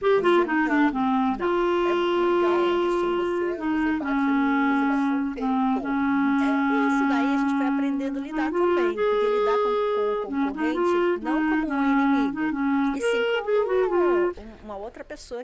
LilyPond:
\new Staff \with { instrumentName = "clarinet" } { \time 4/4 \tempo 4 = 134 g'8 f'8 dis'8 d'8 c'4 f'4~ | f'1 | dis'4 cis'2. | c'4 cis'2.~ |
cis'2~ cis'8 dis'8 f'4 | gis'2. cis'8 dis'8 | f'4 dis'4 cis'4. dis'8 | cis'4 ais'4 gis'8 fis'8 f'4 | }